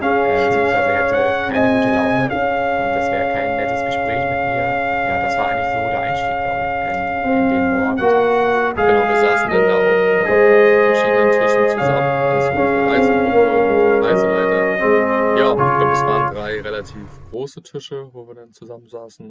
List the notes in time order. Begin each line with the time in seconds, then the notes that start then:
0.00 C#4 G#4 F5
0.74 G#4 C#5
1.12 F#5
1.53 C4 D#5 G#5
2.29 C#4 C#5 F5
7.23 C4
7.96 A#3 F#4 F#5
8.75 G#3 G#4 F5
9.48 F#3 A#4 D#5
10.25 G#3 G#4 C5
11.77 C#3 C#5 F5
12.54 C#4 G#4
12.95 C4
13.31 A#3 A#4
13.68 G#3
14.06 F#3 D#5
14.78 G#3 C4 G#4
15.56 C#3 F4 C#5